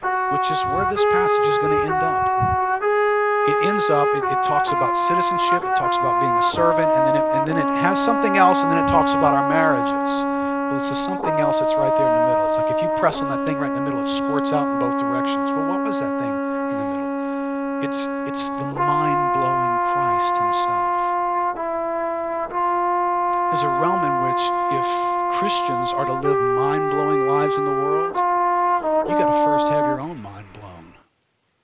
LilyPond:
\new Staff \with { instrumentName = "trombone" } { \time 4/4 \tempo 4 = 64 fis'4 gis'4 fis'4 gis'4~ | gis'8 fis'8 f'4 fis'16 f'8. dis'4 | cis'1 | dis'2 cis'2~ |
cis'1 | f'2. e'4 | f'1 | g'2 f'8. dis'16 d'4 | }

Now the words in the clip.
which is where this passage is going to end up it ends up, it, it, talks about citizenship, it talks about being a servant, and then, it, and then it has something else, and then it talks about our marriages. Well, it's just something else that's right there in the middle. It's like if you press on that thing right in the middle, it squirts out in both directions. Well, what was that thing in the middle? It's, it's the mind blowing Christ Himself. There's a realm in which, if Christians are to live mind blowing lives in the world, you got to first have your own mind blown.